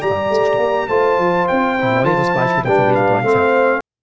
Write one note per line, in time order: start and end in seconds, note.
0.00 0.30 G3
0.00 0.89 G4
0.00 0.88 D5
0.00 0.88 A#5
0.30 0.57 A3
0.57 0.87 A#3
0.88 1.17 A3
0.88 1.77 F4
0.88 2.63 C5
0.88 1.46 A5
1.17 1.46 F3
1.47 2.03 C4
1.47 2.04 G5
1.78 2.04 E4
2.03 2.62 F3
2.03 2.34 F4
2.03 2.63 A5
2.36 2.65 E4
2.63 3.22 G3
2.63 3.23 D4
2.63 3.22 B4
2.63 2.94 G5
2.94 3.81 F5
3.22 3.81 A3
3.22 3.81 C4
3.22 3.81 C5